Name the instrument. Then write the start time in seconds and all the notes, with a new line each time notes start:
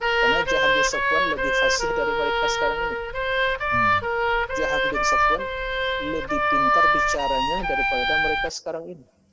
oboe
0.01 A#4
0.46 C5
0.91 C#5
1.36 C5
1.79 A#4
3.13 C5
3.59 D5
4.02 A#4
4.49 C5
4.93 D5
5.38 C5
6.28 D5
7.18 A#5
7.62 G5